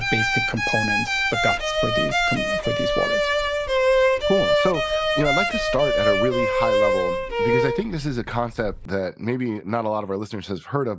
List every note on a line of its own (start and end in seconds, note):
0.00 0.52 G5
0.57 1.06 G#5
1.06 1.32 G5
1.32 1.58 F5
1.59 2.11 D#5
2.11 2.35 F5
2.35 2.61 D#5
2.63 3.67 D5
3.67 4.19 C5
4.21 4.73 D5
4.73 5.24 D#5
5.24 5.50 F5
5.50 5.76 D#5
5.78 6.30 D5
6.30 7.29 C5
7.29 7.81 A#4